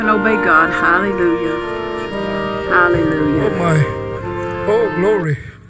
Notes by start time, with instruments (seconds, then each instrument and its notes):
0.00 bassoon A#2, clarinet D4, oboe F4, flute A#4
0.53 clarinet D#4, flute C5
1.03 bassoon A#3, clarinet F4, oboe A#4, flute D5
1.61 bassoon A3
2.09 bassoon G3, clarinet G4, flute D#5
2.63 bassoon F3, flute D5
3.14 bassoon D#3, flute C5
4.21 bassoon F3, clarinet F4, oboe A4
4.75 clarinet D#4